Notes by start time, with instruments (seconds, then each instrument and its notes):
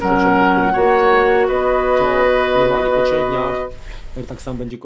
0.00 bassoon F#3, clarinet C#4, oboe A#4, flute F#5
0.72 bassoon A#3, clarinet F#4, oboe C#5
1.48 bassoon B3, oboe B4, flute D#5